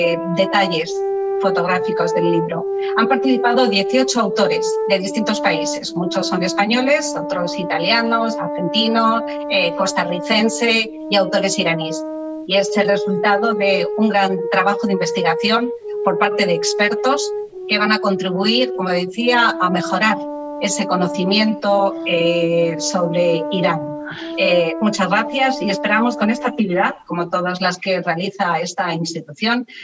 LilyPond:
\new Staff \with { instrumentName = "horn" } { \time 4/4 \tempo 4 = 72 e'4 g'4 a'4 g'4~ | g'4 a'4 d'4 e'4 | d'1~ | d'4 dis'2 gis'4~ |
gis'4 ais'2 gis'4~ | gis'4 fis'2 e'4 | d'2 e'4 d'4~ | d'4 e'4 d'2 | }